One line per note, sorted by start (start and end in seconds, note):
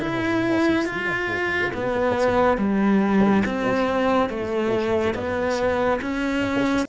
0.00 0.85 E4
0.85 1.71 F4
1.73 2.57 B3
2.57 3.43 G3
3.45 4.29 C4
4.29 5.14 A3
5.14 6.00 B3
6.01 6.85 C#4